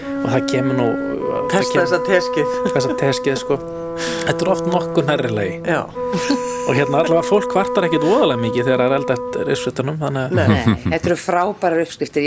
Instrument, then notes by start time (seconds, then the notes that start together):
bassoon
0.00 C#4
1.19 B3
3.52 E3
5.92 B3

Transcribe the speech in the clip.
og það kemur nú það Testa kemur- þessa teskið. þessa teskið sko Þetta er oft nokkuð nærrilegi og hérna allavega fólk kvartar ekkit voðalega mikið þegar það er elda eftir uppsveitunum þannig að Nei, þetta eru frábærar uppskriftir.